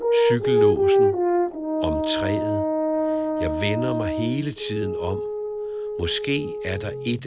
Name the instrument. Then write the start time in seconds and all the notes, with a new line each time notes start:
horn
0.00 A#4
0.40 G#4
0.75 G4
1.13 F4
1.53 D#4
4.56 G#4